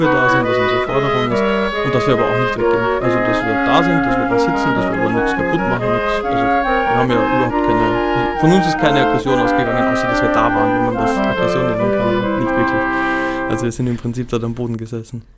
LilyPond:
<<
  \new Staff \with { instrumentName = "flute" } { \time 4/4 \tempo 4 = 140 b'8 cis''8 dis''4 e''2 | dis''2 cis''4 dis''4 | f''2. dis''8 gis''8~ | gis''4. dis''4 f''4 g''8~ |
g''8 gis''4 ais''4 gis''4 g''8~ | g''8 f''4 g''8 f''8 dis''4 d''8~ | d''8 g''4 f''8 e''8 d''4.~ | d''8 c''2.~ c''8 | }
  \new Staff \with { instrumentName = "oboe" } { \time 4/4 fis'4 b'4 dis''4 cis''4~ | cis''4 c''4 ais'4 gis'4~ | gis'2 ais'4. gis'8 | fis'8 gis'8 ais'8 c''4 cis''4.~ |
cis''8 c''4 ais'2~ ais'8~ | ais'8 c''4 g'2~ g'8~ | g'4. c''2 b'8~ | b'4 g'2. | }
  \new Staff \with { instrumentName = "clarinet" } { \time 4/4 dis'8 e'8 fis'4 gis'4 ais'4 | gis'2 f'8 fis'8 f'8 dis'8 | cis'1~ | cis'4. gis'2 ais'8~ |
ais'8 dis'4 f'2 dis'8~ | dis'4. d'4 c'4 d'8~ | d'4. c'4 a'4 g'8 | f'8 e'2.~ e'8 | }
  \new Staff \with { instrumentName = "bassoon" } { \time 4/4 b2 gis4 g4 | gis2 ais4 c'4 | cis'4. c'8 ais8 gis8 fis8 f8 | dis8 f8 fis8 gis4 cis'4 c'8 |
ais8 c'4 d'2 dis'8~ | dis'8 a4 b4 c'4.~ | c'8 b4 a8 g8 f4 g8~ | g4 c2. | }
>>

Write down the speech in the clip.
wir da sind, was unsere Forderung ist und dass wir aber auch nicht weggehen. Also dass wir da sind, dass wir da sitzen, dass wir aber nichts kaputt machen, nichts. Also wir haben ja überhaupt keine, von uns ist keine Aggression ausgegangen, außer dass wir da waren, wenn man das Aggression nennen kann, aber nicht wirklich. Also wir sind im Prinzip dort am Boden gesessen.